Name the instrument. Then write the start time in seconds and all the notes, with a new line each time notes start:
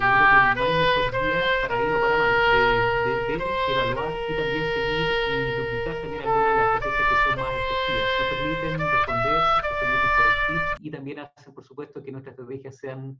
oboe
0.00 G4
0.55 B4
1.12 C5
1.69 A#4
3.39 C5
3.95 A#4
6.24 A4
6.81 D5
7.36 C5
8.78 D5
9.07 E5
9.62 D5